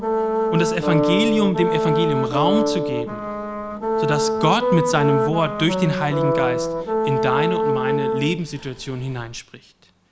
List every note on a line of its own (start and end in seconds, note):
0.00 0.76 A3
0.80 1.53 D3
1.53 2.29 A3
2.29 3.04 D3
3.05 3.79 G#3
3.79 4.55 A3
4.57 4.94 B3
4.94 5.30 A3
5.30 5.67 G#3
5.67 6.05 F#3
6.09 6.85 E3
6.85 8.36 A3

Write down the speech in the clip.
und das Evangelium, dem Evangelium Raum zu geben, sodass Gott mit seinem Wort durch den Heiligen Geist in deine und meine Lebenssituation hineinspricht.